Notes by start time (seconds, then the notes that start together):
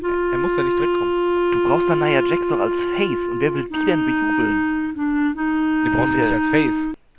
0.00 F4
3.69 D#4
4.94 D4
5.34 D#4